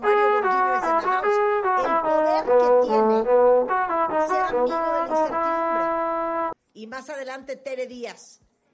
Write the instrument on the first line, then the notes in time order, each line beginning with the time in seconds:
trombone
0.03 G#4
0.43 F#4
0.82 E4
1.04 F#4
1.22 G#4
1.63 F#4
1.84 E4
2.04 D#4
2.46 B3
2.87 A3
3.24 B3
3.69 F#4
3.89 E4
4.09 D#4
4.29 F#4
4.51 B3
4.68 E4
5.09 D#4
5.31 E4